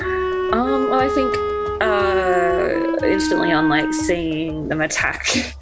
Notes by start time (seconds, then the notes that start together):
0.00 F#4
0.63 G#4
1.80 F#4
2.70 E4
2.98 D#4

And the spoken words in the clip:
Um, well, I think uh, instantly on like seeing them attack